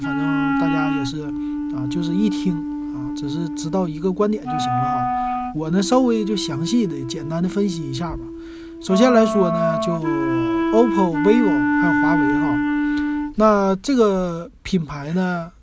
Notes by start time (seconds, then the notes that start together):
0.00 C#4
1.11 D4
4.43 B3
5.55 E4
8.88 A3
10.02 E4
11.11 D4